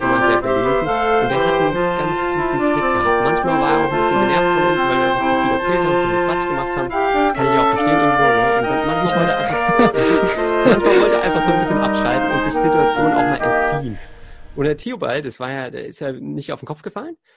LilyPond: <<
  \new Staff \with { instrumentName = "flute" } { \time 4/4 \tempo 4 = 139 c''8 d''8 e''4 f''4 g''4 | a''2. g''4~ | g''4 a''2 g''4~ | g''4 a''2. |
g''4 a''4 f''2 | g''8 f''2~ f''8 dis''4~ | dis''4 d''4 g''4 dis''4 | f''8 g''16 gis''16 g''4 f''4 dis''4 | }
  \new Staff \with { instrumentName = "oboe" } { \time 4/4 g'4 c''2.~ | c''2 d''2 | c''1~ | c''1 |
f''4 e''4 d''2 | dis''2 d''4 ais'4 | c''4 ais'2. | c''4 ais'4. gis'8 g'4 | }
  \new Staff \with { instrumentName = "clarinet" } { \time 4/4 e'8 f'8 g'4 a'4 g'4 | f'1 | e'4 f'2. | e'4 f'2. |
g'4 a'2 ais'4~ | ais'4 c''4 ais'8 gis'8 g'4 | f'2 dis'2~ | dis'2 d'4 ais4 | }
  \new Staff \with { instrumentName = "bassoon" } { \time 4/4 c4 c'8 b8 a4 e4 | f4 f'8 e'8 d'8 c'8 ais4 | c'8 ais8 a8 g8 f4 c'4 | c4 f2 f'4 |
e'8 d'8 cis'4 d'4 ais4 | dis'4 gis4 ais4 dis4 | a4 ais4 dis8 f8 g4 | gis4 ais4 ais,4 dis4 | }
>>